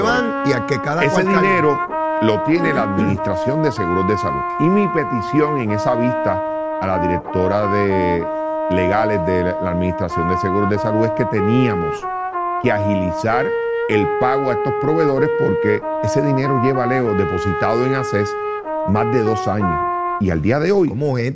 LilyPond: \new Staff \with { instrumentName = "trombone" } { \time 4/4 \tempo 4 = 95 cis'4. dis'8 f'4 dis'4 | cis'4 dis'4 f'2~ | f'4 dis'2 d'8 dis'8 | f'8 d'8 dis'2. |
f'4 dis'4 gis'4 fis'8 f'8 | dis'4 ais'4 gis'2 | ais'4 dis'4 f'8 fis'8 gis'4~ | gis'4. dis'8 gis'8 fis'8 f'4 | }